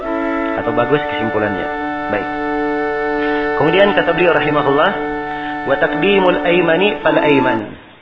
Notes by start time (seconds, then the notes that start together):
0.00 C#4 E4 A4 E5
0.59 D4 F#5
1.78 D3
5.85 D4
7.01 C#4 E4 A5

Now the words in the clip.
atau bagus kesimpulannya. Baik. Kemudian kata beliau rahimahullah, wa taqdimul aimani fal aiman.